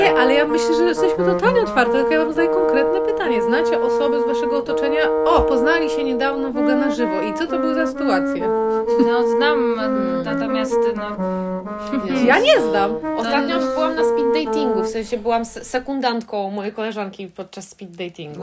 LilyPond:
\new Staff \with { instrumentName = "bassoon" } { \time 4/4 \tempo 4 = 129 dis4 ais4 dis8 f8 fis8 gis8 | ais4 dis2 ais4~ | ais2 dis2~ | dis2 d'4 dis'4 |
c'4 cis'4 a4 ais4~ | ais4 c'4 cis'8 c'8 ais8 gis8 | fis4 gis4 cis4 dis4 | dis'8 cis'8 c'4 ais4 a4 | }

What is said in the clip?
Nie, ale ja myślę, że jesteśmy totalnie otwarte, tylko ja Wam zadaję konkretne pytanie. Znacie osoby z Waszego otoczenia? O, poznali się niedawno w ogóle na żywo. I co to były za sytuacje? No znam, Hmm. natomiast no, Jezu. Ja nie znam. Ostatnio byłam na speed datingu, w sensie byłam se- sekundantką mojej koleżanki podczas speed datingu.